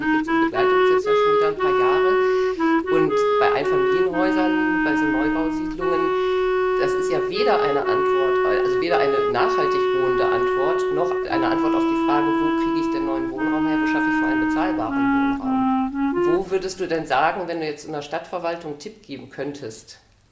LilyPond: \new Staff \with { instrumentName = "clarinet" } { \time 4/4 \tempo 4 = 117 dis'8 e'8 fis'4 gis'4 fis'4~ | fis'4 e'8 fis'8 gis'4 fis'4 | dis'2.~ dis'16 fis'8.~ | fis'2~ fis'16 gis'4 fis'8.~ |
fis'4~ fis'16 gis'4 fis'4.~ fis'16~ | fis'2 e'2~ | e'2 dis'2~ | dis'4 cis'4 c'4 cis'8 f'8 | }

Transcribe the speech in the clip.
die gibt es und begleitet uns jetzt ja schon wieder ein paar Jahre. Und bei Einfamilienhäusern, bei so Neubausiedlungen, das ist ja weder eine Antwort, also weder eine nachhaltig wohnende Antwort, noch eine Antwort auf die Frage, wo kriege ich den neuen Wohnraum her, wo schaffe ich vor allem bezahlbaren Wohnraum. Wo würdest du denn sagen, wenn du jetzt in der Stadtverwaltung einen Tipp geben könntest,